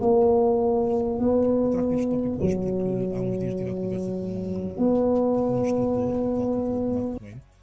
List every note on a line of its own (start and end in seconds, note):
0.00 1.19 A#3
1.19 2.39 B3
2.41 4.77 F#3
4.77 7.17 B3